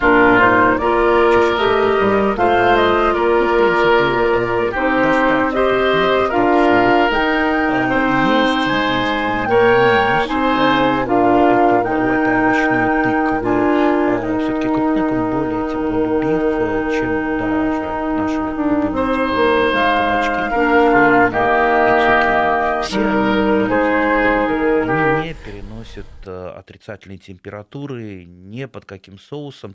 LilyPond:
<<
  \new Staff \with { instrumentName = "flute" } { \time 4/4 \tempo 4 = 76 ais'8 c''8 d''4 dis''4 f''8 dis''8 | d''2 c''4 dis''4 | f''4 g''2 gis''4 | g''4 gis''4 f''4 g''4~ |
g''4 gis''4 g''2~ | g''1~ | g''4 f''2 dis''4~ | dis''4 ais'4 c''4 ais'4 | }
  \new Staff \with { instrumentName = "oboe" } { \time 4/4 f'4 ais'2 c''4 | ais'2 g'4 c''4 | ais'2 c''2 | cis''4 c''4 ais'2~ |
ais'1~ | ais'1 | c''2 ais'8 f'8 g'4~ | g'4 ais'4 gis'4. g'8 | }
  \new Staff \with { instrumentName = "clarinet" } { \time 4/4 d'8 dis'8 f'4 g'4 f'4~ | f'2 dis'4 g'4 | f'4 dis'2. | ais'4 dis'4 f'4 dis'4~ |
dis'4 f'4 dis'2~ | dis'1~ | dis'2 d'4 ais4~ | ais4 dis'2. | }
  \new Staff \with { instrumentName = "bassoon" } { \time 4/4 ais,4 ais4 a8 g8 a4 | ais2 c'2 | d'4 dis'4 c'4 gis4 | ais4 c'4 d'4 dis'4~ |
dis'4 d'4 dis'2 | dis2 dis'4. d'8 | c'8 ais8 gis4 ais4 dis4~ | dis4 g4 gis4 dis4 | }
>>